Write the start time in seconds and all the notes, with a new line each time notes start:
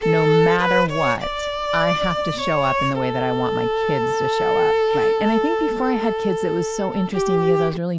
0.01 A4
0.58 B4
0.89 C#5
1.20 D5
2.37 C#5
2.94 A4
7.13 G4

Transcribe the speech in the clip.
no matter what, I have to show up in the way that I want my kids to show up. Right. And I think before I had kids, it was so interesting because I was really